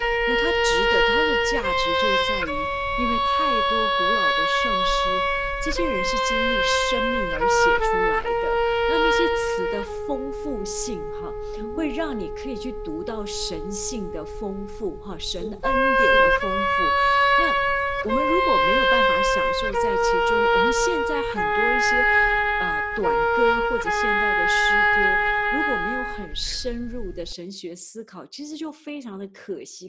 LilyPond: \new Staff \with { instrumentName = "oboe" } { \time 4/4 \tempo 4 = 73 ais'2 c''4 cis''4~ | cis''2. c''4~ | c''4 ais'8 a'8 ais'2 | gis'1~ |
gis'2. c''4 | cis''2 c''2 | ais'2 gis'2 | ais'4 gis'2. | }